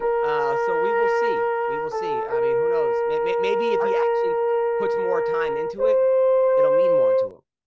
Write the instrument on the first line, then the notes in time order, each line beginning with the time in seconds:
horn
0.00 A#4
1.91 A4
2.29 A#4
5.78 C5